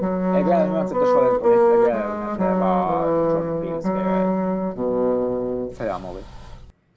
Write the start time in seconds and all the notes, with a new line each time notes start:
0.00 F#3
0.91 B3
1.42 A#3
1.91 G#3
2.37 F#3
2.85 E3
3.83 F#3
4.74 B2